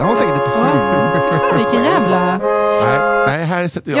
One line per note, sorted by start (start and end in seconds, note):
0.00 2.37 C#3
0.00 2.40 F4
0.00 2.39 G#4
0.00 2.38 C#5
2.37 3.32 G#3
2.37 3.32 G#4
2.37 3.32 C5
2.37 2.85 D#5
2.85 3.32 F5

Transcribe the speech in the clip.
Han var säkert ett Ja. svin. Fy fan vilken jävla... Nej, nej, här sätter jag...